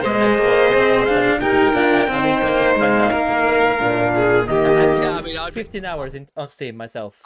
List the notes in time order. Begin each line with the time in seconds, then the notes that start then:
0.00 G#3 G#4 C5 D#5
0.38 A#3
0.73 C4
1.05 D4 F5
1.40 D#4 G4 A#4 G5
1.73 D4 F4
2.07 C4 D#4 C5
2.41 A#3
2.75 G#3 F5
3.10 A#3 A#4
3.78 A#2 D4
4.15 G#4
4.46 D#3 A#3 G4 D#5